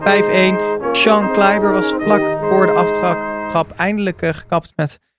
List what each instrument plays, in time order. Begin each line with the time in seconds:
0.00 tuba G#3, trombone D#4, horn G#4, trumpet C5
0.79 tuba A#3, trombone C#4, horn F4, trumpet C#5
1.01 horn G4
1.20 tuba C4, trombone D#4, horn G#4, trumpet C5
1.40 tuba C#4
1.62 tuba D#4, trumpet A#4
1.81 trombone C#4
1.90 trombone C4
1.98 tuba D#3, trombone A#3, horn G4, trumpet D#5
2.20 trombone D#4
2.40 tuba G#3, horn G#4, trumpet C5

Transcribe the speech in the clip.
5-1. Sean Kleiber was vlak voor de aftrap trap eindelijk eh, gekapt met